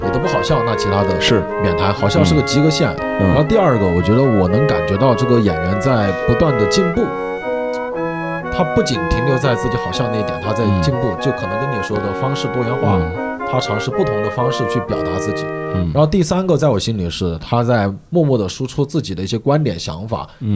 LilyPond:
<<
  \new Staff \with { instrumentName = "trumpet" } { \time 4/4 \tempo 4 = 121 ais'8 c''8 cis''2 c''4 | f''2 dis''4 e''4~ | e''4 dis''4 cis''4 fis''8 e''8 | dis''4 e''4 fis''2 |
gis''4 fis''4 gis''4 ais''4 | gis''2 ais''8 gis''4. | fis''2. f''4 | dis''4 d''4 dis''2 | }
  \new Staff \with { instrumentName = "horn" } { \time 4/4 f'4 ais'2 gis'4~ | gis'1 | cis''4 c''4 gis'4 cis''4 | b'2 ais'4 b'4~ |
b'8 cis''8 dis''4 b'4 ais'4 | dis''4 cis''4. dis''8 cis''8 b'8 | ais'2. gis'8 ais'8 | c''4 ais'2. | }
  \new Staff \with { instrumentName = "trombone" } { \time 4/4 cis'8 dis'8 f'4 dis'2 | cis'2 dis'4 cis'8 dis'8 | e'8 fis'8 gis'4 e'4 fis'4~ | fis'4 gis'4 cis'4 dis'4 |
e'4 fis'4 f'4 fis'4~ | fis'4 f'4 fis'4 f'4 | cis'2~ cis'8 dis'8 f'8 g'8 | gis'4 f'4 g'2 | }
  \new Staff \with { instrumentName = "tuba" } { \time 4/4 ais4. gis8 g4 gis4 | cis4 cis'4 c'4 cis'4 | cis4 gis4 cis'8 b8 ais8 fis8 | b8 a8 gis4 fis4 b4 |
e4 b4 e4 fis4 | b4 cis'4 ais8 b8 cis'4 | fis4. gis8 ais8 c'8 cis'4 | gis4 ais4 dis2 | }
>>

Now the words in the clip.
你都不好笑，那其他的是免谈，好笑是个及格线。嗯。然后第二个，我觉得我能感觉到这个演员在不断的进步，他不仅停留在自己好笑那一点，他在进步，就可能跟你说的方式多元化，嗯。他尝试不同的方式去表达自己。嗯。然后第三个，在我心里是他在默默的输出自己的一些观点、想法，嗯。